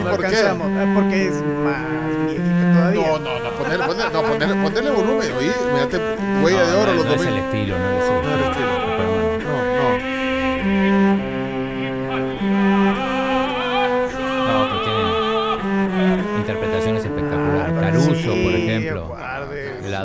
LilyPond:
\new Staff \with { instrumentName = "cello" } { \time 4/4 \tempo 4 = 102 ais8 a8 g4 d4 dis4 | f4 ais2 a8 g8 | a4 b4 a8 g8 c'4~ | c'4 b4 c'8 b8 a4 |
b4 c'4 g4 c4~ | c4 g4 c'4 b4 | c'4 a4. g8 fis8 gis8 | a4 d4 e4 a,4 | }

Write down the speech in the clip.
¿Y no, por qué? alcanzamos. Ah, Porque es más viejita todavía. No, no, no, ponerle, ponerle, no, ponerle, ponerle volumen, oí, mirate, huella No, de oro no, los no es el domingos. estilo, no es el estilo. No es el estilo. El programa no. No, no. No, pero tiene interpretaciones espectaculares. Ah, Caruso, sí, por ejemplo. guarde. La